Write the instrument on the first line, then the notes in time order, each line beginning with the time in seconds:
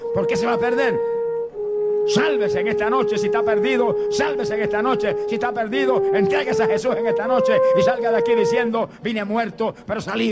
horn
0.00 A#4
1.53 G#4
5.70 G4
6.44 A4
6.85 A#4
7.22 C5
7.94 A#4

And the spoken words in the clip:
¿Por qué se va a perder? Sálvese en esta noche si está perdido. Sálvese en esta noche si está perdido. Entréguese a Jesús en esta noche y salga de aquí diciendo: Vine muerto, pero salí